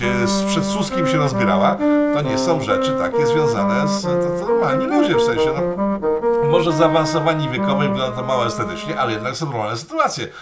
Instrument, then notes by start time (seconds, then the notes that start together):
bassoon
0.01 G3
0.89 C4
1.31 G3
1.78 D4
2.21 C3
2.67 C4
3.11 A#3
3.55 G3
4.02 F3
4.45 A#3
4.67 C4
4.89 D4
5.11 A#3
5.34 D#3
5.55 F3
5.76 G3
6.01 D#3
6.20 A#3
6.67 D#4
7.56 G3
8.00 G#3